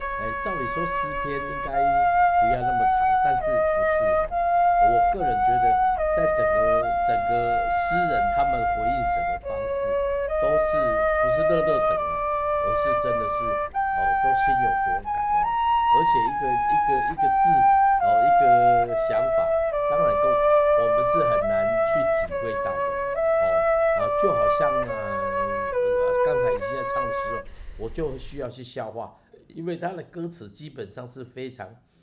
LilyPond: \new Staff \with { instrumentName = "flute" } { \time 4/4 \tempo 4 = 70 cis''2 f''4 fis''4 | dis''4 f''4 fis''4 dis''4 | f''2. cis''4 | dis''2 d''2 |
g''4. gis''8 ais''4 gis''4 | g''4 f''4 e''4 d''4~ | d''4 e''4 cis''4 e''4 | d''4 cis''4 b'4 cis''4 | }